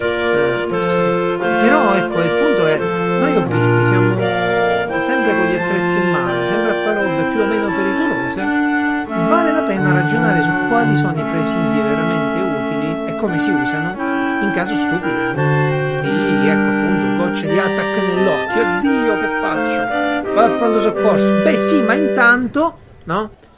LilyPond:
<<
  \new Staff \with { instrumentName = "clarinet" } { \time 4/4 \tempo 4 = 86 d''4 c''4 f''4 d''4 | c''4 ais'4 f''4 g''4 | a''4 g''2 a''4 | fis''4 e''4 fis''2 |
e''2. fis''4 | g''4 fis''8 g''8 a''8 g''4.~ | g''4 ais''4 a''4 g''4 | f''4 dis''4 d''2 | }
  \new Staff \with { instrumentName = "clarinet" } { \time 4/4 ais'4 a'4 c''4 ais'4 | a'4 f'4 d''4 c''4~ | c''4 d''4 c''8 ais'8 a'4~ | a'1~ |
a'1~ | a'4. ais'8 c''4 ais'4~ | ais'4 d''4 dis''8 f''8 ais'4 | c''8 d''8 g'8 a'8 b'2 | }
  \new Staff \with { instrumentName = "clarinet" } { \time 4/4 f'1~ | f'8 c'8 d'4 ais'4 e'4 | f'2 e'2 | d'4 cis'4 d'2 |
cis'2. d'4 | e'4 d'8 e'8 fis'4 d'4~ | d'4 g'4. f'8 dis'4~ | dis'8 d'8 dis'8 f'8 g'2 | }
  \new Staff \with { instrumentName = "double bass" } { \time 4/4 ais4 f4 a4 ais4 | f4 ais,4 ais4. a8 | f4 ais4 c'4 cis'4 | d'4 a4 d8 e8 fis8 d8 |
a2. d'4 | cis'4 d'4 d4 g4~ | g2 c'8 d'8 dis'4 | a8 b8 c'4 g2 | }
>>